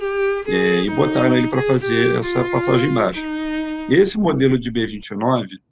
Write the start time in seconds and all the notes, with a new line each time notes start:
0.00 G4
0.45 G#4
0.87 D#4
1.54 G#4
1.81 G4
2.22 F4
3.14 D#4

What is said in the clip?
é, e botaram ele para fazer essa passagem baixa. Esse modelo de B-29,